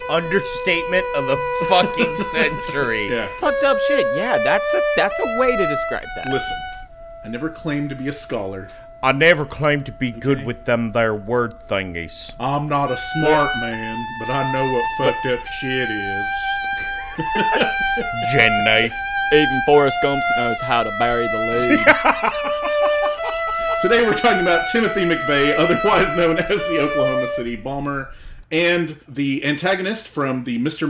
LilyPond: \new Staff \with { instrumentName = "violin" } { \time 4/4 \tempo 4 = 70 b'1 | cis''4 d''4 e''4 fis''4 | e''1~ | e''2. fis''4 |
a''2 g''2 | a''8 g''8 f''4 g''4 f''4 | e''2 d''4 e''4 | fis''4 e''2 d''4 | }